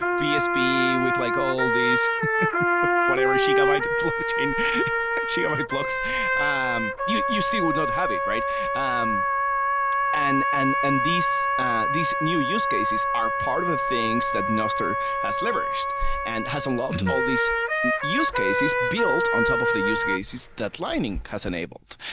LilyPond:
\new Staff \with { instrumentName = "trumpet" } { \time 4/4 \tempo 4 = 95 f'2~ f'8 ais'4 a'8 | f'4 g'4 ais'2~ | ais'4 c''2 cis''4~ | cis''1~ |
cis''1~ | cis''1~ | cis''2. ais'4 | dis''8 cis''8 b'4 ais'2 | }